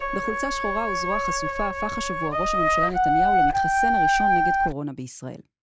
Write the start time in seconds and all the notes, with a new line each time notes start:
0.00 C#5
2.30 D#5
2.93 F#5
3.52 G5